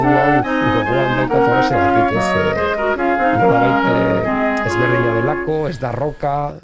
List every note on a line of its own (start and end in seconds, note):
0.00 0.43 D4
0.00 0.42 A4
0.00 0.42 F#5
0.42 0.84 C4
0.42 0.85 D#4
0.42 0.85 D#5
0.42 1.26 G#5
0.84 1.26 G#3
0.84 1.08 F4
0.84 1.27 C5
1.08 1.29 D#4
1.27 1.49 A#3
1.27 1.49 C#4
1.27 1.71 A#4
1.27 1.69 F#5
1.49 1.70 C4
1.49 1.70 D#4
1.69 2.12 C#4
1.69 2.11 F4
1.69 1.92 G#4
1.69 2.11 F5
1.94 2.55 C#5
2.11 2.55 F#3
2.11 2.32 A#3
2.11 2.96 D#5
2.34 2.55 A#4
2.55 2.94 G#3
2.55 2.76 G#4
2.55 2.76 C5
2.76 2.96 F#4
2.76 2.96 A#4
2.94 3.15 C#4
2.94 3.17 F4
2.94 3.38 G#4
2.94 3.82 F5
3.18 3.39 C4
3.18 3.40 D#4
3.38 3.60 A#3
3.38 4.21 C#4
3.38 4.22 A#4
3.60 3.81 G#3
3.81 4.24 F#3
3.81 4.65 D#5
4.21 4.67 G#3
4.21 4.63 C4
4.21 5.50 G#4
4.65 5.51 C#3
4.65 5.50 F4
4.65 5.49 C#5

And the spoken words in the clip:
hau gogoan daukat horresegatik, ez, e, nola baite ezberdina delako, ez da roka,